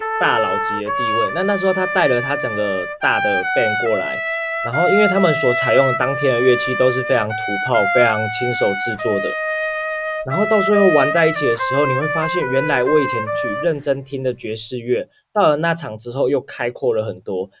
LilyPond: \new Staff \with { instrumentName = "trumpet" } { \time 4/4 \tempo 4 = 140 a'2 cis''4 d''4~ | d''2. g''4 | fis''4 e''2 f''4 | e''2 d''2~ |
d''4 fis''4 f''4 fis''4~ | fis''4 dis''2. | e''4 dis''4 e''8 d''8 c''4 | d''8 c''8 b'4 c''4 d''4 | }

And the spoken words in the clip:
大佬级的地位。那那时候他带了他整个大的 band 过来，然后因为他们所采用的当天的乐器都是非常土炮、非常亲手制作的。然后到最后玩在一起的时候，你会发现，原来我以前去认真听的爵士乐，到了那场之后又开阔了很多。